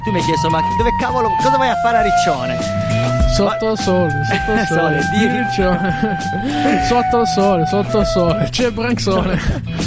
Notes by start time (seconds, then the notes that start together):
0.00 A#5
1.03 A5
1.68 F5
2.36 E5
3.74 G5
6.49 F#5
7.83 E5